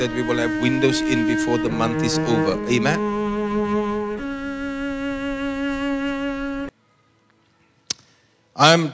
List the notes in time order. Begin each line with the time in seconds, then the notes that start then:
0.00 D#4
1.70 D#3
2.51 G#3
4.18 C#4